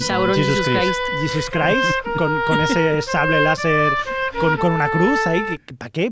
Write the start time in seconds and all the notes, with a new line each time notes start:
0.00 B4
1.51 C5
2.04 A#4
3.06 C5
3.57 D5
4.05 C5
4.34 A#4
4.57 A4